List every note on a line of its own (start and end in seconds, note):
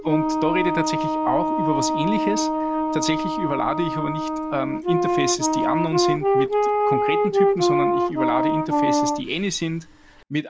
0.00 4.81 D#4
4.81 5.36 F4
5.36 5.90 D#4
5.90 6.17 F4
6.19 6.47 G4
6.47 7.29 G#4
7.29 7.54 G4
7.54 8.09 F4
8.12 8.67 D#4
8.67 9.22 D4